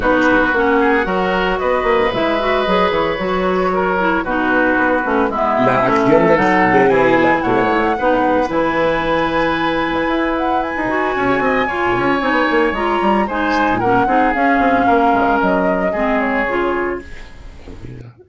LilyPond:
<<
  \new Staff \with { instrumentName = "flute" } { \time 4/4 \tempo 4 = 113 b'4 fis''2 dis''4 | e''4 dis''8 cis''2~ cis''8 | b'2 e''2 | fis''4 gis''4 fis''2 |
gis''2.~ gis''8 fis''8 | gis''1 | ais''4 gis''4 fis''4 f''4~ | f''4 dis''4. cis''4. | }
  \new Staff \with { instrumentName = "oboe" } { \time 4/4 fis'4. gis'8 ais'4 b'4~ | b'2. ais'4 | fis'2 e'4. a'8~ | a'4 gis'4 cis''4 b'4~ |
b'1~ | b'4 cis''8 dis''8 cis''2~ | cis''4 c''4 ais'8 gis'4. | ais'2 gis'2 | }
  \new Staff \with { instrumentName = "clarinet" } { \time 4/4 dis'4 cis'4 fis'2 | e'8 fis'8 gis'4 fis'4. e'8 | dis'4. cis'8 b4 cis'4 | dis'4 e'2 dis'4 |
e'1~ | e'8 fis'4. f'4 dis'4 | f'4 dis'4 cis'8 dis'8 cis'4~ | cis'2 c'4 f'4 | }
  \new Staff \with { instrumentName = "bassoon" } { \time 4/4 b4 ais4 fis4 b8 ais8 | gis4 fis8 e8 fis2 | b,4 b8 a8 gis4 a4 | fis4 e4 a4 b4 |
e2. e'4~ | e'16 dis'8. cis'8 c'8 f'8 cis'8 c'16 b16 ais8 | gis8 g8 gis4 ais8 c'8 cis'8 c'8 | ais8 gis8 fis4 gis4 cis4 | }
>>